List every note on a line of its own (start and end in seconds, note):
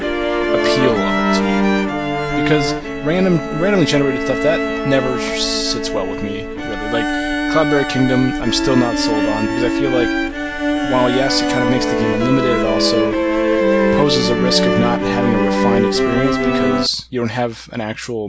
0.00 0.46 A#3
0.00 2.81 D4
0.00 0.95 F4
0.00 0.95 D5
0.46 0.93 A3
0.94 1.88 G3
0.94 1.88 A#4
0.94 1.41 E5
1.42 1.62 F5
1.62 1.86 G5
1.88 2.82 D3
1.88 11.25 A4
1.88 2.81 F5
2.82 6.57 A3
2.82 6.55 C#4
2.82 6.57 E5
6.55 8.43 D4
6.55 8.45 D4
6.55 8.42 F#5
8.42 10.31 C#4
8.42 8.90 E4
8.42 9.82 A5
8.90 9.37 D4
9.40 10.32 E4
9.83 10.29 G5
10.31 10.77 D4
10.31 12.19 D4
10.31 12.19 F#5
10.77 11.24 C#4
11.25 11.72 B3
11.25 13.13 B4
11.72 12.18 A3
12.18 13.12 G#3
12.18 14.06 E4
12.18 12.65 E5
12.65 13.11 D5
13.11 13.60 A3
13.11 14.99 A4
13.11 14.04 C5
13.60 14.06 G3
14.04 14.99 F#3
14.04 15.94 D4
14.04 14.98 D5
14.99 15.92 G3
14.99 16.86 G4
14.99 15.94 B4
15.92 16.86 C3
15.92 16.40 C4
15.92 16.86 E5
16.40 16.86 B3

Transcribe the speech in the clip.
appeal of it to you? Because random randomly generated stuff that never sits well with me really. Like Cloudberry Kingdom, I'm still not sold on because I feel like while yes, it kind of makes the game unlimited, it also poses a risk of not having a refined experience because you don't have an actual